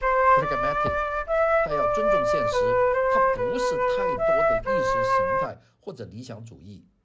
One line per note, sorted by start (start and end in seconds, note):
0.01 0.41 C5
0.41 1.25 D5
1.27 1.69 E5
1.69 2.52 D5
2.52 2.93 B4
2.93 3.35 C5
3.37 4.17 B4
4.17 4.59 E5
4.65 5.46 C5